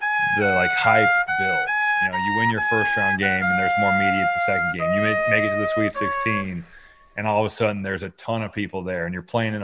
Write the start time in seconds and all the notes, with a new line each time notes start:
0.00 G#5
0.41 F#5
0.83 F5
1.27 F#5
1.66 G#5
2.11 A#5
2.55 G#5
3.21 F#5
3.40 F5
4.78 D#5
5.94 C#5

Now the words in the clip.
the like hype builds. You know, you win your first round game, and there's more media at the second game. You make it to the Sweet 16, and all of a sudden there's a ton of people there, and you're playing in